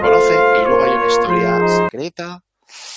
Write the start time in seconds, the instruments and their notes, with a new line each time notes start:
0.00 tuba A3, trombone F4, horn C5, trumpet F5
0.65 tuba A#3, trumpet C#5
0.96 horn A#4
1.25 tuba F3, horn G#4, trumpet C5
1.59 trombone D#4